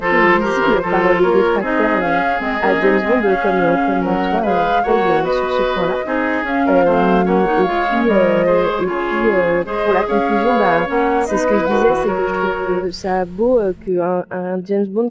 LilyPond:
<<
  \new Staff \with { instrumentName = "flute" } { \time 4/4 \tempo 4 = 149 c''2. cis''4 | dis''4 f''4 dis''2 | f''2 fis''4 f''4 | fis''4 dis''2. |
f''2 fis''4 f''4 | dis''4. cis''2~ cis''8 | dis''4 f''2 fis''4 | dis''4 fis''4 cis''2 | }
  \new Staff \with { instrumentName = "oboe" } { \time 4/4 a'4 ais'4 a'4 ais'4 | gis'1~ | gis'2 ais'4 b'4 | cis''4 b'2 gis'4~ |
gis'8 ais'8 c''4 cis''2~ | cis''4 c''4 gis'2 | c''4 cis''2. | b'2 ais'2 | }
  \new Staff \with { instrumentName = "clarinet" } { \time 4/4 f'4 g'4 f'2 | dis'4 cis'4 c'8 cis'8 dis'8 c'8 | cis'2. gis'4 | fis'2. dis'4 |
cis'4 c'4 cis'8 dis'8 f'8 cis'8 | ais'4 gis'4 f'2 | gis'2. cis'4 | dis'8 e'8 fis'2. | }
  \new Staff \with { instrumentName = "bassoon" } { \time 4/4 f4. e8 f4 ais4 | c'4 cis'4 gis8 ais8 c'8 gis8 | cis'4 cis4 fis4 gis4 | ais4 b2 c'4 |
cis'4 a4 ais4 gis4 | g4 gis4 cis2 | gis4 cis'4 b4 ais4 | b4 dis8 e8 fis2 | }
>>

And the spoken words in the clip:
fait visible par les réfractaires euh, à James Bond comme, comme toi, Faye, sur ce point-là. Et puis, et puis pour la conclusion, bah, c'est ce que je disais, c'est que je trouve ça beau qu'un un James Bond